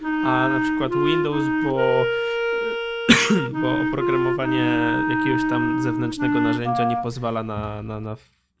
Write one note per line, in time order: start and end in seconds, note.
0.00 0.87 D#4
0.87 1.28 F4
1.28 1.72 D#4
1.74 3.50 A#4
3.51 3.95 D#4
3.96 4.39 F4
4.39 6.15 D#4
6.15 6.59 D4
6.62 7.06 A#3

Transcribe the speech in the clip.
a na przykład Windows, bo, bo oprogramowanie jakiegoś tam zewnętrznego narzędzia nie pozwala na, na, na